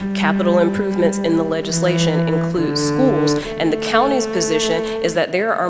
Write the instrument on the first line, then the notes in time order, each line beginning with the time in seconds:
cello
0.00 G3
1.70 E3
2.56 D3
3.44 A3